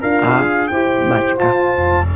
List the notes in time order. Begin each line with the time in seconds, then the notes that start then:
0.00 D4 F4 A#4 F5
0.37 G#4
0.67 E4 G4 C5 G5
1.37 F4 A5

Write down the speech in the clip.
a Maťka.